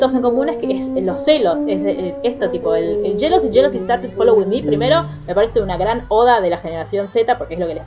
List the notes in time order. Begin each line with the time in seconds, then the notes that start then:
0.00 C4
0.23 A#3
0.62 C4
1.08 C#4
1.51 D4
1.94 C#4
2.39 B3
2.62 A3
2.82 G#3
3.28 A3
3.52 G3
3.72 F#3
4.15 G3
4.61 D3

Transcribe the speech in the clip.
todos en común es que es los celos. Es eh, esto tipo, el, el jealousy, jealousy started following me. Primero, me parece una gran oda de la generación Z porque es lo que les